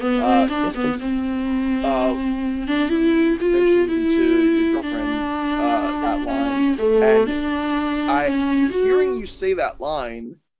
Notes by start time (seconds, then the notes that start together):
0.00 B3
0.23 C4
0.48 D4
0.75 B3
0.99 C4
2.67 D4
2.89 E4
3.40 F4
3.88 E4
4.82 D4
6.27 C#4
6.78 A3
7.26 D4
8.25 C#4
8.70 F#4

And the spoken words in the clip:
Uh, Yes, please. uh, mentioned to your girlfriend uh, that line, and I hearing you say that line,